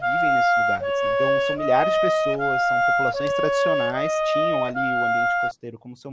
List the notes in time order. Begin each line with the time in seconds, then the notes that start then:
0.00 F5
0.80 C#5
1.57 D#5
2.37 F5
3.13 C#5
3.92 D#5
4.73 F5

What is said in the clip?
vivem nesses lugares, né? Então, são milhares de pessoas, são populações tradicionais, tinham ali o ambiente costeiro como seu